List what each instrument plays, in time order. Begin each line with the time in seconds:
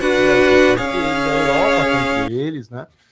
0.00 cello D4, viola F#4, violin B4 F#5
0.76 cello C#4, viola G#4, violin C#5 F5